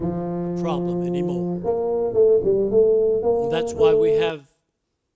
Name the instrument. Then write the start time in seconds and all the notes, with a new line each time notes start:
tuba
0.00 F3
1.64 A#3
2.13 A3
2.44 G3
2.70 A3
3.22 A#3
3.76 A3